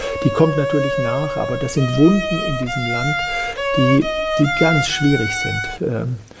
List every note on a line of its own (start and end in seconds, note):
0.01 1.76 C#5
1.76 2.65 D#5
2.66 3.55 F5
3.56 4.00 C#5
4.01 4.44 D#5
4.44 4.88 F5
4.88 5.77 F#5